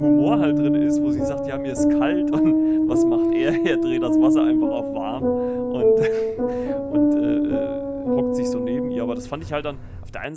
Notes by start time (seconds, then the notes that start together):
0.00 D4
1.18 C#4
1.76 D4
2.31 D#4
2.91 E4
4.05 D#4
4.61 C#4
5.21 B3
5.79 A3
6.38 B3
6.65 C#4
6.91 D4
7.50 C#4
8.05 B3